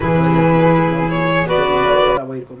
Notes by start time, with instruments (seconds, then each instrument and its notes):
0.00 double bass E3, clarinet E4, flute G#4, violin B4
1.10 violin C#5
1.45 double bass B3, clarinet F#4, flute B4, violin D5